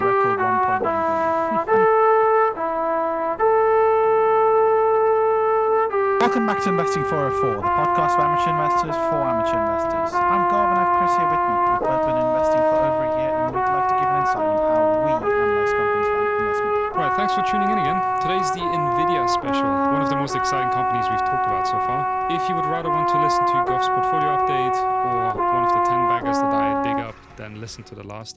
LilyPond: \new Staff \with { instrumentName = "trombone" } { \time 4/4 \tempo 4 = 71 g'8 fis'8 e'4 a'4 e'4 | a'2. g'4~ | g'4 f'4. e'4. | f'2 dis'2 |
fis'4 dis'4 gis'2 | fis'2 f'4 cis'4 | fis'2. f'4 | fis'2 f'4 cis'4 | }